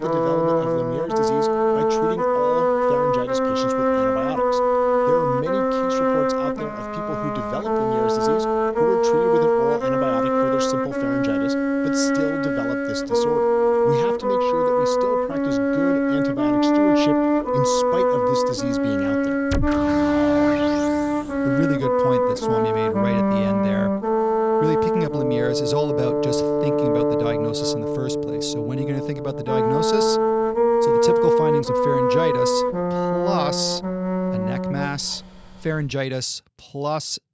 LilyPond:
\new Staff \with { instrumentName = "bassoon" } { \time 4/4 \tempo 4 = 55 e4 a4 b4 c'4 | b4 c'4 gis4 a4 | ais4 c'4 cis'2 | ais4 b4 cis'4 d'4 |
b4 cis'4 d'4. cis'8 | b8 a8 g4 a4 d4~ | d2. a4 | ais4 b4 f4 fis4 | }